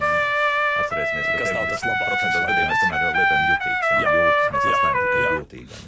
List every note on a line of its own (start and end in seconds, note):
0.00 0.90 D5
0.90 1.80 E5
1.81 2.47 F#5
2.47 2.69 G5
2.69 2.91 A5
2.92 3.14 F#5
3.14 3.59 G5
3.60 3.82 F#5
3.82 4.04 E5
4.04 4.49 D5
4.52 4.93 C#5
4.93 5.38 B4